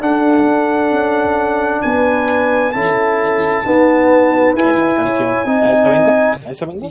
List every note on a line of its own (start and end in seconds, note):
0.00 0.91 D4
0.00 2.73 D4
0.00 1.84 A4
0.00 1.81 F#5
0.91 1.81 C#4
1.81 2.73 B3
1.81 2.73 B4
1.81 2.72 G#5
2.72 3.64 C#4
2.72 3.64 E4
2.72 3.64 A4
2.72 4.53 A5
3.64 4.57 B3
3.64 4.54 D#4
3.64 5.01 B4
4.54 5.45 E4
4.54 5.46 E4
4.54 6.37 G#5
5.02 5.47 C#5
5.45 6.36 C4
5.45 6.37 D#4
5.45 6.37 D#5